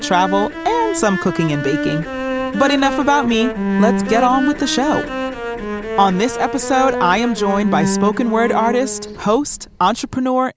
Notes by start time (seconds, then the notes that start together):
0.00 D4
0.52 E4
1.01 F4
1.27 E4
1.51 D4
2.04 C4
2.54 D4
2.79 C4
3.02 A#3
3.31 A3
3.55 G3
4.06 C4
4.30 D4
4.58 D#4
4.82 D4
5.07 C4
5.33 A#3
5.59 G#3
5.83 A3
6.11 A#3
6.60 B3
7.14 A#3
7.36 G#3
7.62 G3
8.12 G#3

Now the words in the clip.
travel, and some cooking and baking. But enough about me. Let's get on with the show. On this episode, I am joined by spoken word artist, host, entrepreneur,